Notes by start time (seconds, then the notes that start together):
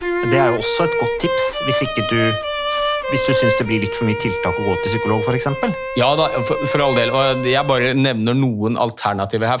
0.01 F4
0.58 A#4
1.21 C5
1.53 D5
1.82 D#5
2.42 D5
3.01 C5
3.64 A#4
5.47 C5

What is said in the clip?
Det er jo også et godt tips hvis ikke du hvis du syns det blir litt for mye tiltak å gå til psykolog, f.eks.? Ja da, for, for, all del. Og jeg bare nevner noen alternativer her.